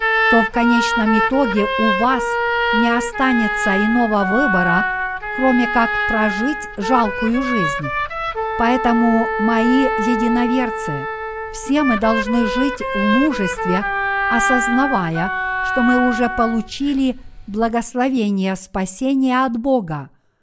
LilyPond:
\new Staff \with { instrumentName = "oboe" } { \time 4/4 \tempo 4 = 115 a'4 ais'4 a'8 ais'8 c''4 | ais'2 gis'2 | fis'2 gis'2~ | gis'4 a'8 b'8 cis''4 d''8 e''8 |
a'1~ | a'2~ a'8 d''8 c''8 b'8~ | b'8 c''4 b'8 a'8 g'4.~ | g'4 fis'2. | }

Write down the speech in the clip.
то в конечном итоге у вас не останется иного выбора, кроме как прожить жалкую жизнь. Поэтому, мои единоверцы– все мы должны жить в мужестве, осознавая, что мы уже получили благословение спасения от Бога.